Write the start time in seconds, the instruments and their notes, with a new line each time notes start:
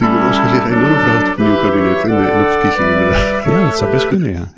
0.00 bassoon G3, clarinet C#4, oboe E4, flute A4
0.67 bassoon F#3, clarinet D4, oboe A4, flute D5
1.36 bassoon E3, clarinet G4, oboe B4, flute E5
1.71 oboe C#5
2.07 bassoon D3, clarinet A4, oboe D5, flute F#5
2.74 bassoon G3, clarinet B4, flute E5
3.43 bassoon A3, clarinet A4, oboe C#5
3.78 clarinet G4, oboe B4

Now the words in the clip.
Ik denk dat Oscar zich enorm verheugt op een nieuw kabinet en, en op verkiezingen inderdaad. Ja, dat zou best kunnen, ja.